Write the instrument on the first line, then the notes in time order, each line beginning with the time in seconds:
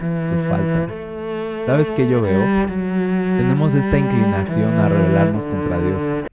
cello
0.00 E3
0.88 A3
2.23 G3
2.67 F#3
3.57 G3
4.47 E3
5.34 D3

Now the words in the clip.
su falta. ¿Sabes qué yo veo? Tenemos esta inclinación a rebelarnos contra Dios.